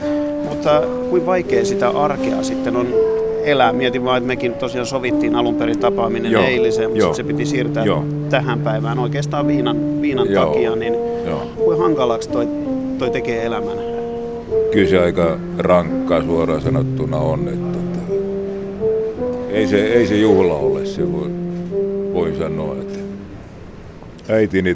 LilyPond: \new Staff \with { instrumentName = "tuba" } { \time 4/4 \tempo 4 = 83 d'4 b4 g4 c'4 | a4 b4 cis'4 d'4 | g4 a4 d2~ | d4 d'4 g8 a8 ais4 |
a4 d'8 c'8 ais2 | a8 g8 f4 c'4 c4 | f4 g4 a8 b8 c'8 b8 | a8 g8 f4 g2 | }